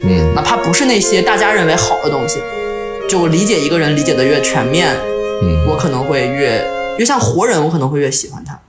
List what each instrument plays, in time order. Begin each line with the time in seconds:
0.00 tuba A#3, viola F4, horn A#4, violin C#5
1.00 tuba A3, horn C5, violin F5
1.99 tuba A#3, viola A#4, horn C#5
2.50 tuba G#3
2.99 tuba G3, violin D#5
3.98 tuba C4, viola G#4, horn C5
4.48 viola G4
4.98 tuba G#3, viola G#4
5.99 tuba C#4, horn C#5, violin F5
6.49 horn C5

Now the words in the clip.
嗯哪怕不是那些大家认为好的东西，就我理解一个人理解的越全面，嗯我可能会越越像活人，我可能会越喜欢他。